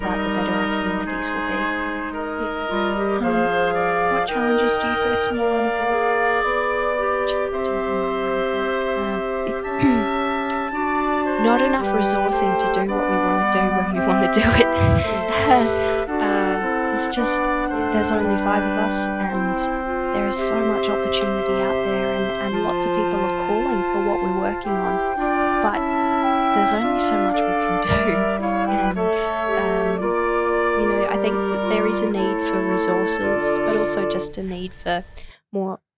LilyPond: <<
  \new Staff \with { instrumentName = "flute" } { \time 4/4 \tempo 4 = 56 dis''4 c''4 dis''4 f''4 | g''4 f''4 d''4 e''4~ | e''4 a''2 g''4 | fis''4 e''2 fis''4~ |
fis''4 g''2 e''4~ | e''4 a''2 g''4 | a''8 g''8 f''4 e''8 f''16 g''16 e''4 | d''2 cis''4 d''4 | }
  \new Staff \with { instrumentName = "oboe" } { \time 4/4 ais'4 gis'4 ais'4 c''8 d''8 | dis''4 d''2 c''4~ | c''4 e''4 d''8 c''8 b'8 c''8 | d''4 g'4 c''8 b'8 a'4 |
d''8 c''8 b'4 c''2~ | c''2.~ c''8 d''8 | e''4. d''4 cis''16 b'16 cis''4 | d''4 ais'4 a'2 | }
  \new Staff \with { instrumentName = "clarinet" } { \time 4/4 dis'2~ dis'8 f'16 g'16 gis'4 | ais'4. gis'4 g'4.~ | g'2 fis'4 g'4 | d'8 b8 c'8 e'8 a'8 g'8 fis'8 e'8 |
d'2 e'8 f'8 g'4~ | g'4 f'2 g'8 f'8 | e'4 f'8 a'8 ais'8 e'8 a'8 g'8 | f'4 g'8 f'8 e'4 f'4 | }
  \new Staff \with { instrumentName = "bassoon" } { \time 4/4 g4 gis4. g8 f4 | dis4 ais4 b4 c'4~ | c'4 cis'4 d'4 g8 a8 | b8 g8 c'8 b8 a4 d'8 c'8 |
b8 a8 g4 c'2 | c4 f4 f'4 e'8 d'8 | cis'4 d'4 g4 a4 | ais4 g4 a4 d4 | }
>>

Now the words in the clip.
that the better our communities will be Yeah. Um, what challenges do you face in your line of work? challenges in my line of work um, not enough resourcing to do what we want to do when we want to do it uh, it's just there's only five of us and there is so much opportunity out there and, and lots of people are calling for what we're working on but there's only so much we can do. And, um, you know, I think that there is a need for resources, but also just a need for more